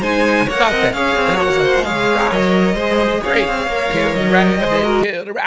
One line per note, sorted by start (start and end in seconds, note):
0.00 0.46 G#3
0.00 0.48 D#4
0.00 0.44 C5
0.00 0.48 G#5
0.44 0.71 A#3
0.44 0.67 C#5
0.44 0.93 F#5
0.51 0.93 A#4
0.68 0.92 C4
0.68 0.91 D#5
0.92 1.15 C#4
0.92 1.36 G#4
0.92 1.62 C#5
0.92 1.38 F5
1.15 1.37 C4
1.36 1.83 A#3
1.36 1.81 F#4
1.36 1.84 F#5
1.62 1.84 C5
1.84 2.30 G#3
1.84 2.30 G#4
1.84 2.74 C#5
1.84 2.30 F5
2.31 2.74 F#3
2.31 2.76 A#4
2.31 3.23 D#5
2.74 3.19 G#3
2.74 3.68 G#4
2.74 3.20 C5
3.21 3.47 C#4
3.21 4.58 C#5
3.21 4.15 F5
3.47 3.67 C4
3.67 3.90 A#3
3.67 4.60 A#4
3.91 4.14 G#3
4.14 4.59 F#3
4.14 5.04 D#5
4.58 5.04 G#3
4.58 4.83 G#4
4.58 4.81 C5
4.83 5.04 F#4
4.83 5.04 A#4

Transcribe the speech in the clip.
I thought that, and I was like, oh my gosh, that would be great. Kill the rabbit, kill the rabbit.